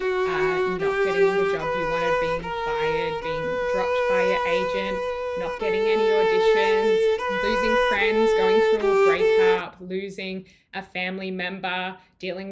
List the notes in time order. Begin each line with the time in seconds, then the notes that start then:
0.00 F#4
0.79 G4
1.59 B4
2.42 A#4
3.21 B4
5.59 A4
7.18 B4
7.99 A4
8.81 G4
9.18 A4